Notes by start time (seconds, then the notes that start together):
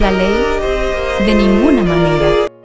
0.00 D#4 G4 A#4 D#5
0.31 D4
0.60 C4 C5
0.93 A#3
1.21 A3 F4
1.86 A#3 A#4 D5
2.19 G#4